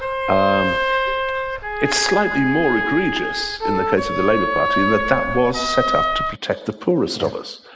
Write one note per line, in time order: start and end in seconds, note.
0.00 1.58 C5
1.62 3.59 G#4
3.60 3.96 A4
3.96 5.53 C#5
5.53 6.32 D#5